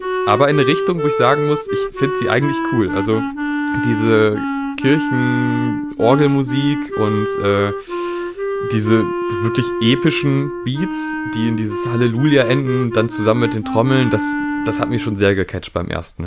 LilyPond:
\new Staff \with { instrumentName = "clarinet" } { \time 4/4 \tempo 4 = 126 fis'4 g'4 a'4. g'8 | fis'4 e'4 d'8 cis'8 d'4~ | d'4 cis'4 d'2~ | d'8 cis'4 d'4 g'4.~ |
g'8 f'4 g'4 f'4.~ | f'2~ f'8 dis'4.~ | dis'8 f'4 dis'8 f'8 g'8 f'8 dis'8 | d'8 c'8 d'2. | }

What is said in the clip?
Aber in eine Richtung, wo ich sagen muss, ich finde sie eigentlich cool. Also diese Kirchen-Orgelmusik und äh, diese wirklich epischen Beats, die in dieses Halleluja enden, dann zusammen mit den Trommeln, das, das hat mich schon sehr gecatcht beim ersten